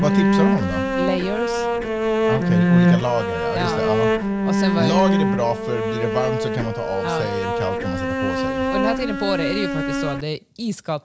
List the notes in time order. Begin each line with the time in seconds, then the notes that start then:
0.00 G3
0.58 C4
1.22 A#3
1.83 A3
2.39 F3
2.99 A#3
3.62 A3
4.19 G3
5.38 A3
6.61 A#3
7.82 C4
8.99 C#4